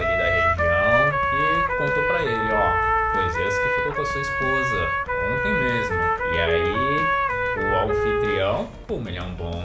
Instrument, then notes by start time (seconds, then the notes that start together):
trumpet
0.00 E5
0.58 D5
1.11 C#5
1.68 B4
2.25 A4
3.33 B4
3.94 C#5
5.07 B4
5.89 A4
6.19 B4
6.47 G#4
6.73 C#5
7.29 B4
7.56 A4
7.88 G#4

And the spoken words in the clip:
ali da região, que contou pra ele, ó. Zeus que ficou com a sua esposa ontem mesmo. E aí o anfitrião, como ele é um bom